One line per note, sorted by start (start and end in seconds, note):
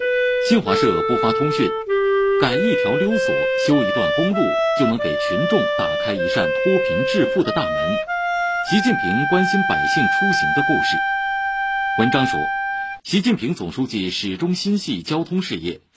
0.00 0.60 B4
0.65 1.86 A4
1.86 2.48 G4
2.48 3.08 B4
3.08 3.70 C5
3.70 4.32 D5
4.32 4.94 E5
4.97 6.15 D5
6.15 7.39 C5
7.43 8.05 D#5
8.06 8.66 F5
8.66 12.99 G5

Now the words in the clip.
新华社播发通讯：改一条溜索、修一段公路，就能给群众打开一扇脱贫致富的大门。习近平关心百姓出行的故事。文章说。习近平总书记始终心系交通事业，